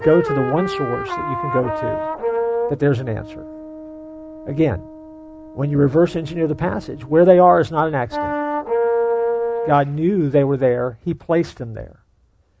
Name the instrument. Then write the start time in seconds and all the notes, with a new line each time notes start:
trombone
0.00 A#4
0.26 G#4
0.57 G4
1.09 F4
1.64 D#4
2.19 A#3
2.72 D#4
8.10 D4
8.67 A#3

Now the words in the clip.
go to the one source that you can go to, that there's an answer. Again, when you reverse engineer the passage, where they are is not an accident. God knew they were there, He placed them there.